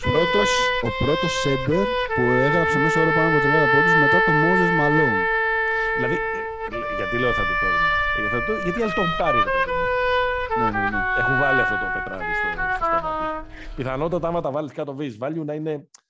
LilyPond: \new Staff \with { instrumentName = "oboe" } { \time 4/4 \tempo 4 = 143 b'2 c''2 | b'4 a'2.~ | a'1~ | a'1 |
d''1~ | d''4 dis''4 d''8 c''8 b'4~ | b'4 a'8 g'8 fis'2~ | fis'4 gis'4 fis'8 e'8 dis'4 | }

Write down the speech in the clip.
Ο πρώτος, ο πρώτος σέντερ που έγραψε μέσα ώρα πάνω από 30 πόντους μετά το Moses Malone. Δηλαδή, ε, γιατί λέω θα του το έδινα; Ε, γιατί άλλοι το έχουν πάρει, ρε παιδί μου. Ναι, ναι, ναι. Έχουν βάλει αυτό το πετράδι στο, στο στέμα τους. Πιθανότατα, άμα τα βάλεις κάτω face value, να είναι,